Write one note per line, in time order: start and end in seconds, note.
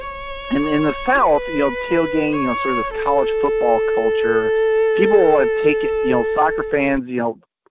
0.00 1.15 C#5
1.19 2.32 B4
2.32 2.90 C#5
2.90 6.94 A4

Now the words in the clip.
And in the South, you know, tailgating, you know, sort of this college football culture. People have taken, you know, soccer fans, you know,